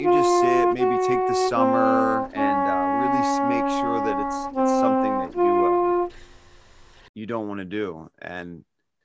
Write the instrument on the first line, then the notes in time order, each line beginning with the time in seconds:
saxophone
0.00 F4
0.75 F#4
1.51 C4
2.32 C#4
4.51 C4
5.32 F4